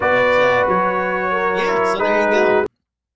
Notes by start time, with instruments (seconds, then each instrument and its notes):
0.00 tuba B3, trombone F#4, horn B4, trumpet D5
0.67 tuba F#3, trumpet C#5
1.31 horn A#4
1.67 trombone E4
1.98 tuba G#3, trombone D#4, horn G#4, trumpet B4
2.32 horn F#4